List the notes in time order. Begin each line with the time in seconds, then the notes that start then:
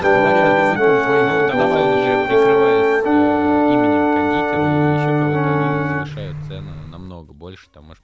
0.00 G3 D4 B4 G5
0.75 A3 C#4 A4 F#5
1.50 B3 D4 G4 G5
2.26 A3 C#4 A4
3.04 D4 F#5
4.54 D3
5.32 C#4